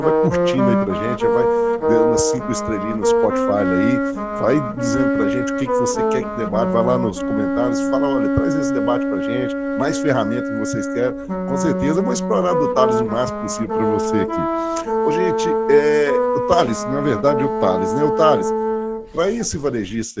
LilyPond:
\new Staff \with { instrumentName = "bassoon" } { \time 4/4 \tempo 4 = 101 dis8 f8 g8 gis8 ais4 dis4 | gis4 ais8 c'8 cis'4 gis4 | cis'4. b8 a8 gis8 fis4 | cis'1~ |
cis'2. fis4~ | fis4 b8 a8 gis4 a4 | e'4 a2 b4 | gis4 a2. | }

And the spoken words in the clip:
vai curtindo aí para a gente, já vai dando as cinco estrelinhas no Spotify aí vai dizendo para a gente o que, que você quer que debate, vai lá nos comentários, fala, olha, traz esse debate para a gente, mais ferramentas que vocês querem, com certeza eu vou explorar do Thales o máximo possível para você aqui. Ô, gente, é, o Thales, na verdade, o Thales, né? O Thales, para esse varejista